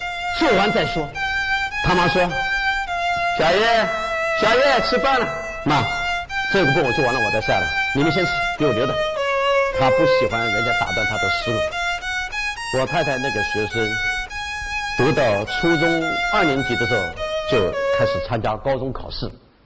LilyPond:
\new Staff \with { instrumentName = "violin" } { \time 4/4 \tempo 4 = 105 f''2 g''4 gis''4 | g''4 f''4 e''2~ | e''2 f''4 g''4 | gis''4 g''4 f''4 dis''4 |
cis''4 c''4 f''4 fis''8 f''8 | dis''8 f''8 fis''8 gis''8 ais''8 gis''4. | fis''4 gis''2 fis''4 | f''4 fis''4 dis''4 cis''4 | }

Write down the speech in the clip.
做完再说。他妈说：“小叶，小叶吃饭了。”妈，这个步我做完了，我再下来。你们先吃，给我留着。他不喜欢人家打断他的思路。我太太那个学生，读到初中二年级的时候就开始参加高中考试，